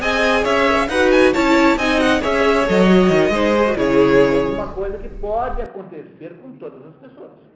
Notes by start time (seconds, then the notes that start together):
0.00 C4 G#4 D#5 G#5
0.43 C#4 C#5 E5
0.88 D#4 F#4 B4 F#5
1.11 G#5
1.33 C#4 E4 C#5 A5
1.76 C4 D#4 D#5 G#5
2.00 F#5
2.21 C#4 G#4 C#5 E5
2.66 F#3 A4 D#5
2.88 F#4
3.10 D#3
3.29 G#3 D#4 C5
3.55 G#4
3.66 F#4
3.75 C#3 E4 G#4 C#5